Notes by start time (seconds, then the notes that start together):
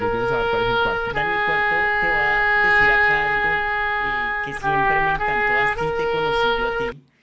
0.00 A#4
1.14 G#4
4.62 G4
5.18 G#4
5.76 A#4